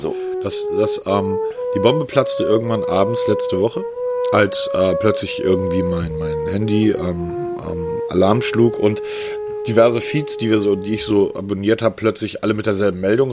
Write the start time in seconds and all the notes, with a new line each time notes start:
0.00 F#4
0.47 G#4
1.06 A4
1.54 B4
2.10 C#5
2.61 B4
3.70 A#4
3.92 B4
4.44 C#5
5.25 B4
6.06 A#4
6.58 G#4
6.82 F#4
7.09 F4
7.62 A#4
8.14 G#4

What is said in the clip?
so. Das, das, ähm, die Bombe platzte irgendwann abends letzte Woche, als äh, plötzlich irgendwie mein, mein Handy ähm, ähm, Alarm schlug und diverse Feeds, die wir so, die ich so abonniert habe, plötzlich alle mit derselben Meldung